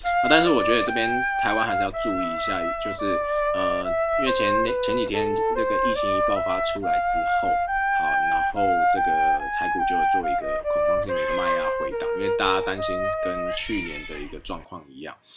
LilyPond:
\new Staff \with { instrumentName = "flute" } { \time 4/4 \tempo 4 = 141 f''4 d''4 g''2 | f''8 e''2~ e''8 d''4~ | d''4 e''4 c''4 b'4 | a'4 c''4 d''4 e''4 |
f''2 g''2 | f''4 g''4 gis''4 g''4 | f''8 dis''8 d''4 c''2 | ais'2 dis''2 | }